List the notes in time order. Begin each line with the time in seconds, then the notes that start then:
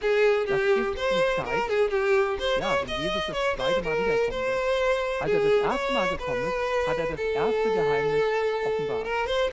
0.01 G#4
0.46 G4
0.96 C5
1.45 A#4
1.69 G#4
1.90 G4
2.39 C5
2.61 C#5
2.87 D#5
3.32 C#5
3.58 C5
3.83 A#4
4.30 C5
5.25 G#4
5.70 C#5
6.19 B4
7.17 A4
9.04 A#4
9.26 C5